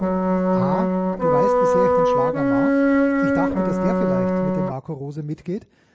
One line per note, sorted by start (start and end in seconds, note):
0.00 1.18 F#3
1.18 2.32 B3
2.32 3.50 C#4
3.54 4.72 F#3